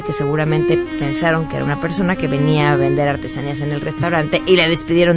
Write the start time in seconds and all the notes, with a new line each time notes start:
0.00 G#4
0.47 F4
0.85 D#4
1.26 C#4
2.14 C4
2.57 F4
3.03 D#4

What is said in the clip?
y que seguramente pensaron que era una persona que venía a vender artesanías en el restaurante y la despidieron